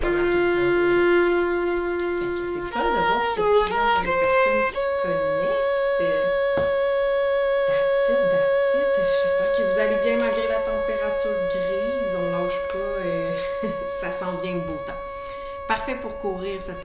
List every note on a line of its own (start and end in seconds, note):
0.02 2.71 F4
2.71 3.36 A#4
3.36 3.70 G#4
3.70 4.04 A#4
4.05 4.72 C5
4.74 16.83 C#5